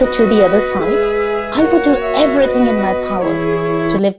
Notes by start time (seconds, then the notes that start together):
0.00 B3 F#4 B4 D#5
0.80 G#3 G#4 E5
1.57 A#3 F#4 C#5 F#5
2.01 E5
2.41 B3 B4 D#5
3.20 E3 E4 G#4 C#5